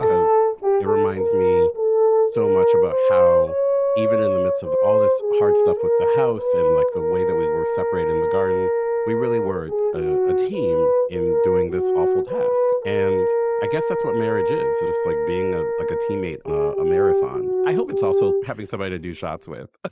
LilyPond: \new Staff \with { instrumentName = "horn" } { \time 4/4 \tempo 4 = 104 a'4 g'8 a'8 ais'4 a'4 | ais'4 c''4 cis''2 | c''4 gis'4 ais'4 b'4 | ais'1~ |
ais'8. gis'8 fis'4 b'4 ais'8.~ | ais'16 fis'4 b'4 ais'4.~ ais'16~ | ais'1~ | ais'8 gis'8 g'4 fis'4 g'4 | }